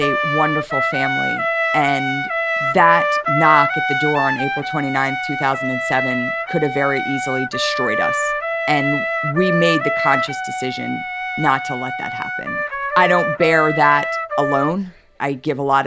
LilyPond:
\new Staff \with { instrumentName = "trumpet" } { \time 4/4 \tempo 4 = 130 d''4. e''8 fis''4 e''4 | fis''4 e''4 d''4 e''4 | fis''4 a''8 g''8 fis''2 | e''2 fis''2~ |
fis''16 d''2 e''4.~ e''16~ | e''16 d''4 e''4 fis''4.~ fis''16~ | fis''2. d''8 cis''8 | d''4 e''2 d''4 | }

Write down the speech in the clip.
a wonderful family and that knock at the door on April 29th, 2007 could have very easily destroyed us. And we made the conscious decision not to let that happen. I don't bear that alone. I give a lot